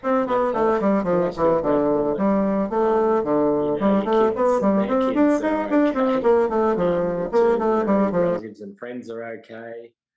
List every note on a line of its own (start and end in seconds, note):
0.03 0.27 C4
0.27 0.53 B3
0.53 0.80 A3
0.80 1.03 G3
1.03 1.30 F3
1.36 1.62 E3
1.62 2.16 D3
2.17 2.69 G3
2.69 3.23 A3
3.23 3.77 D3
3.80 4.04 G3
4.04 4.31 A3
4.35 4.60 B3
4.60 4.87 G3
4.87 5.14 C4
5.14 5.41 D4
5.41 5.68 D#4
5.70 5.94 D4
5.94 6.21 C4
6.22 6.49 A#3
6.49 6.76 A3
6.76 7.30 F3
7.31 7.58 A#3
7.58 7.85 A3
7.86 8.11 G3
8.11 8.38 F3